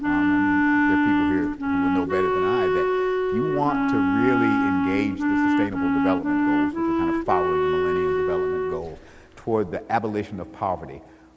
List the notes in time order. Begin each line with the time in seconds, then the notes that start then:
0.00 D4
1.58 C#4
2.06 F#4
3.64 C#4
5.17 D4
5.70 C#4
6.21 D4
6.71 E4
7.26 F#4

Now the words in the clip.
Um, I mean, there are people here who will know better than I that if you want to really engage the Sustainable Development Goals, which are kind of following the Millennium Development Goals, toward the abolition of poverty,